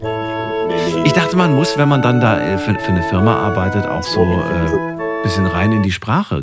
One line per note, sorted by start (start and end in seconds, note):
0.00 0.45 A2
0.00 1.82 E4
0.00 0.90 A4
0.00 0.68 C#5
0.45 0.90 A3
0.68 0.90 D5
0.90 1.35 G#3
0.90 1.34 B4
0.90 1.35 E5
1.34 1.80 A3
1.34 3.15 A4
1.34 1.78 C#5
1.78 2.25 D3
1.78 2.72 D4
1.78 2.68 F#5
2.27 2.72 D4
2.72 3.17 C#4
2.72 3.58 E4
2.72 3.15 A5
3.15 3.59 A3
3.15 3.58 C#5
3.15 4.05 F#5
3.58 4.05 B3
3.58 4.03 D#4
3.58 4.93 B4
4.05 4.97 E3
4.05 5.86 E4
4.05 4.95 G#5
4.97 5.87 A3
4.97 5.87 C#5
4.97 5.87 A5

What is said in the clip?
Nee, nee, nee, nee, Ich dachte, man muss, wenn man dann da äh, für, für eine Firma arbeitet, auch So ein äh, bisschen rein in die Sprache.